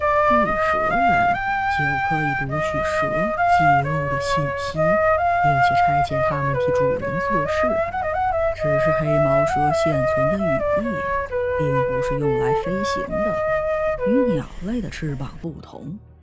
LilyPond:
\new Staff \with { instrumentName = "flute" } { \time 4/4 \tempo 4 = 133 d''4 dis''4 f''4 g''4~ | g''4. dis''2 f''8~ | f''8 cis''2 dis''4 f''8~ | f''4. dis''8 cis''8 b'4 cis''8~ |
cis''8 dis''8 e''8 fis''16 dis''16 fis''8 e''8 dis''4 | e''4 fis''8 e''8 dis''4 e''8 d''8 | cis''4 b'2 a'4 | cis''4 dis''2 b'4 | }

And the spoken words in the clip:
玉蛇人就可以读取蛇记录的信息，并且差遣他们替主人做事。只是黑毛蛇现存的羽翼，并不是用来飞行的。与鸟类的翅膀不同，